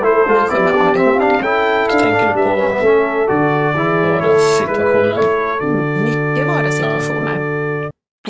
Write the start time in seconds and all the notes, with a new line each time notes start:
0.00 A3 E4 A4 C5
0.28 F4
0.49 B3 E4 G4 D5
0.75 D4
0.96 C4 E5
1.18 D4 F5
1.39 C#4 E4 A4 G5
1.88 D4 F5
2.12 D4
2.33 G3 B4 E5
2.58 C#4
2.71 B3
2.80 A3 C#4 A4
3.27 D3 F#4 D5
3.73 E3 E4 G#4
4.19 A3 A4 C#5
4.67 G#3 B4
5.15 A3 A4 C#5
5.59 D3 F#4 D5